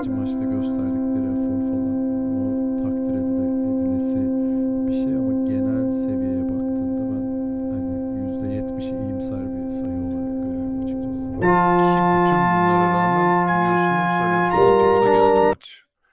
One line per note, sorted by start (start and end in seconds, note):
0.00 11.38 C4
0.00 11.41 E4
0.00 11.41 G5
0.06 14.54 C5
11.40 14.51 F3
11.40 15.04 F4
11.40 13.47 A5
13.47 14.50 G#5
14.50 15.53 G3
14.50 15.53 A#4
14.50 15.53 A#5
15.04 15.53 D4